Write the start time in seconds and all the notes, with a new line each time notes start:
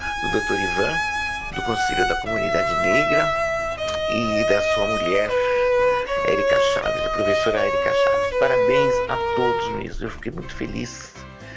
0.00 G#5
1.53 F#5
2.25 E5
3.77 D#5
5.28 B4
6.07 C#5
6.82 D#5
7.56 C#5
8.31 B4
9.07 A#4